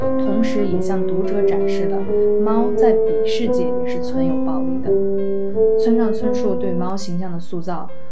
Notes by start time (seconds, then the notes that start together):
0.00 C4
0.70 F#3
1.37 G3
2.06 G#3
2.74 A3
3.45 B3
4.12 C4
4.85 G3
5.53 A3
6.20 B3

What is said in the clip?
同时也向读者展示了猫在彼世界也是存有暴力的。村上春树对猫形象的塑造，